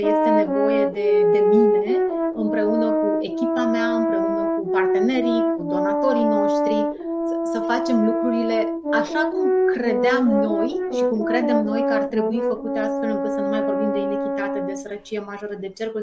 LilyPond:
\new Staff \with { instrumentName = "horn" } { \time 4/4 \tempo 4 = 129 dis'4 cis'4 gis'2 | fis'8 e'8 dis'2 e'4~ | e'2 fis'4 e'4 | d'2. e'4~ |
e'2. d'8 e'8 | fis'4 b4 cis'8 e'8 fis'8 b8 | e'8 d'8 cis'4 a8 b8 cis'4~ | cis'1 | }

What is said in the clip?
este nevoie de, de mine, împreună cu echipa mea, împreună cu partenerii, cu donatorii noștri, să, să facem lucrurile așa cum credeam noi și cum credem noi că ar trebui făcute astfel încât să nu mai vorbim de inechitate, de sărăcie majoră, de cercul